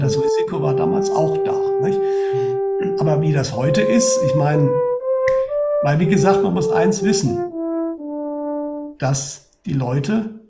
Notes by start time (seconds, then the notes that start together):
0.00 A4
0.50 G4
3.51 C5
4.50 B4
5.00 C5
5.47 D5
6.01 G4
6.52 A4
6.97 G4
7.24 F4
7.50 E4
7.97 D4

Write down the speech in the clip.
das Risiko war damals auch da. Nicht? Aber wie das heute ist, ich meine, weil wie gesagt, man muss eins wissen dass die Leute